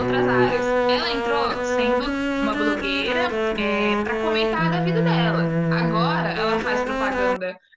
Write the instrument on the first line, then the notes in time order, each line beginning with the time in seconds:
cello
0.00 B2
0.49 B3
1.00 A#3
1.53 B3
2.03 C#4
2.53 D4
2.80 C#4
3.06 B3
3.30 A3
3.56 G#3
4.06 A3
4.58 E3
6.35 A3
6.61 B3
6.87 C4
7.12 B3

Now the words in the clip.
outras áreas. Ela entrou sendo uma blogueira é, para comentar da vida dela. Agora ela faz propaganda